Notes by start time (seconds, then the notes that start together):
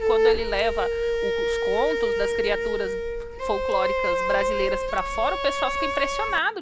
0.00 A4
0.39 A#4
3.39 C5
4.89 C#5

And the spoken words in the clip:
quando ele leva os contos das criaturas folclóricas brasileiras pra fora, o pessoal fica impressionado,